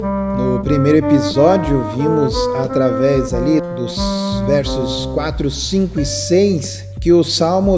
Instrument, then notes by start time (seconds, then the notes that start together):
bassoon
0.00 G3
0.64 C4
1.00 D4
1.32 D#4
1.97 A3
2.31 B3
2.67 C4
3.30 F3
3.95 G3
4.62 C3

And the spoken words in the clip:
No primeiro episódio, vimos através ali dos versos 4, 5 e 6 que o salmo